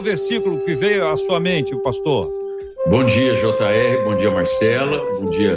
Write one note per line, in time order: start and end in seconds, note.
0.00 2.77 G4
2.77 4.86 C5
4.88 5.22 B4
5.22 5.55 A4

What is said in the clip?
versículo que veio à sua mente, pastor? Bom dia, JR, bom dia, Marcela, bom dia,